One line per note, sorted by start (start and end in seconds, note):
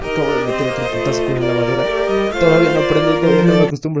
0.00 0.24 D#4
0.00 0.90 G4
0.00 0.46 A#4
0.00 1.41 D#5
0.26 0.49 D4
0.46 0.68 C4
0.46 1.38 C5
0.68 0.89 A#3
0.89 1.35 A3
0.89 1.82 F4
1.38 1.84 A#3
1.38 2.33 A#4
1.38 2.08 D5
1.82 2.08 A3
1.82 2.28 G4
2.08 2.30 G3
2.08 2.31 D#5
2.30 2.76 A3
2.30 3.70 F4
2.30 3.02 C5
2.30 2.76 F5
2.76 3.21 A#3
2.76 3.22 D5
3.02 3.47 A#4
3.21 3.67 F3
3.21 3.46 C5
3.46 3.70 A4
3.46 3.69 D5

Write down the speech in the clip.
acabo de meter otro putazo con la lavadora. Todavía no aprendo, todavía no me acostumbro